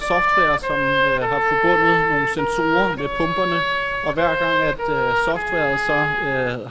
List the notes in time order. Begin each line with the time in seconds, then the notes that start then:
0.00 D5
0.62 C5
1.21 A4
2.37 A#4
2.97 C#5
4.16 C5
4.78 A#4
5.34 G#4